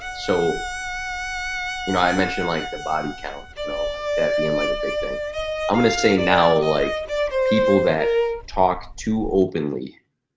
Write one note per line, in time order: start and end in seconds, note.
0.00 3.53 F#5
3.56 5.33 D5
5.33 5.74 D#5
5.74 6.17 F5
6.17 6.61 D5
6.61 7.05 D#5
7.08 7.30 D5
7.30 7.96 C5
7.96 8.40 A#4